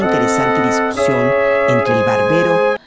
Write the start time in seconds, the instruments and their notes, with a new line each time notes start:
0.00 tuba C4, trombone A4, horn D#5, trumpet F#5
0.94 tuba C#4, trombone G#4, horn C#5, trumpet E5
1.84 tuba G#3, horn C5, trumpet G#5